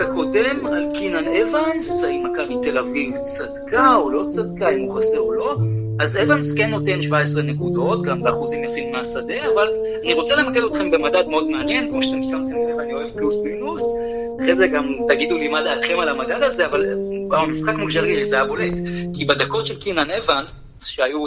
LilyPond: \new Staff \with { instrumentName = "tuba" } { \time 4/4 \tempo 4 = 97 c'4 d'4 e'4 f'4 | b4 cis'4 d'4 f8 g8 | a4 a,4 d2~ | d16 f4 ais2 a8.~ |
a16 ais8 c'8 d'8 ais8 dis'8 d'8 c'8.~ | c'16 ais4 gis4 ais4 c'8.~ | c'16 ais2~ ais8. g4 | dis4 gis4 f4 cis4 | }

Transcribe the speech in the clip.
הקודם על קינן אבנס, האם מכבי תל אביב צדקה או לא צדקה, אם הוא חסר או לא. אז אבנס כן נותן 17 נקודות, גם באחוזים יפים מהשדה, אבל אני רוצה למקד אתכם במדד מאוד מעניין, כמו שאתם שמתם לב, אני אוהב פלוס מינוס. אחרי זה גם תגידו לי מה דעתכם על המדד הזה, אבל במשחק מול ז'לגיריס זה היה בולט. כי בדקות של קינן אבנס, שהיו